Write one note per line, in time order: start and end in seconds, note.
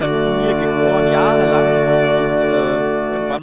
0.00 3.39 D3
0.00 3.39 A3
0.00 3.39 F#4
0.00 3.39 D5